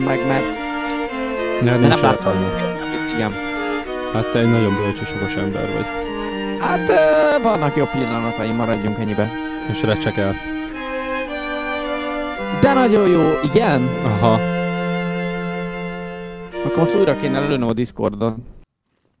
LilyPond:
<<
  \new Staff \with { instrumentName = "violin" } { \time 4/4 \tempo 4 = 109 f''2~ f''8 dis''8 d''4 | dis''4 fis''4 f''4 dis''4 | f''8 fis''16 gis''16 fis''4 f''4 ais''4 | g''4 f''2.~ |
f''8 g''2. gis''8~ | gis''8 g''4 f''2 e''8~ | e''8 f''2.~ f''8~ | f''2 d''4 dis''4 | }
  \new Staff \with { instrumentName = "violin" } { \time 4/4 c''4 ais'4 c''4 ais'4~ | ais'2~ ais'8 gis'8 fis'4 | b'4 ais'2.~ | ais'1~ |
ais'2.~ ais'8 c''8~ | c''8 d''2 b'4 c''8~ | c''1~ | c''2 ais'2 | }
  \new Staff \with { instrumentName = "viola" } { \time 4/4 f'8 dis'8 d'4 c'8 f'4. | ais4 dis'4 d'4 dis'4~ | dis'2 d'2 | dis'4 d'2.~ |
d'8 dis'2.~ dis'8~ | dis'8 d'2 g'4.~ | g'8 a'2.~ a'8~ | a'2 f'4 dis'4 | }
  \new Staff \with { instrumentName = "cello" } { \time 4/4 a4 ais4 a4 ais4 | fis8 f8 dis4 ais4 b8 ais8 | gis4 dis4 ais4 gis8 g8 | f8 dis8 ais2.~ |
ais8 dis'4 dis4 dis'4 c'8~ | c'8 b2 g4 c'8~ | c'8 f2.~ f8~ | f2 ais4 g4 | }
>>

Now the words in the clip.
meg, mert de nincs nem értelme. láttam igen. Hát te egy nagyon bölcs okos ember vagy. Hát vannak jobb pillanataim, maradjunk ennyibe. És recsekelsz. De nagyon jó, igen. Aha. Akkor most újra kéne lőnöm a Discordon.